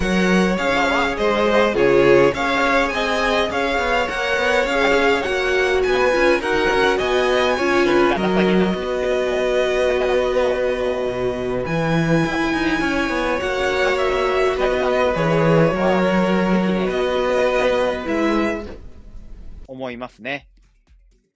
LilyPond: <<
  \new Staff \with { instrumentName = "violin" } { \time 4/4 \tempo 4 = 103 fis''4 f''4 dis''4 cis''4 | f''4 gis''4 f''4 fis''4 | f''4 fis''4 gis''4 fis''4 | gis''2 dis''2~ |
dis''1 | gis''2. fis''4 | e''4 dis''4 cis''2~ | cis''4 dis''2 e''4 | }
  \new Staff \with { instrumentName = "violin" } { \time 4/4 cis''2 c''4 gis'4 | cis''4 dis''4 cis''2~ | cis''2 b'4 ais'4 | dis''4 cis''8 b'8 ais'4 b'4~ |
b'1~ | b'2 cis''2~ | cis''4 b'2 ais'4~ | ais'4 b'2. | }
  \new Staff \with { instrumentName = "viola" } { \time 4/4 ais'4 gis'2 f'4 | gis'2. ais'4 | gis'4 fis'4. f'8 fis'4~ | fis'4 f'4 fis'2~ |
fis'1 | e'2. fis'4~ | fis'2 gis'4 fis'4~ | fis'2. e'4 | }
  \new Staff \with { instrumentName = "cello" } { \time 4/4 fis4 cis'4 gis4 cis4 | cis'4 c'4 cis'8 b8 ais8 b8 | cis'4 ais4 b8 cis'8 dis'8 cis'8 | b4 cis'4 fis4 b4~ |
b2. b,4 | e4 e'8 dis'8 cis'8 b8 ais4~ | ais4 b4 e4 fis4~ | fis4 b2 gis4 | }
>>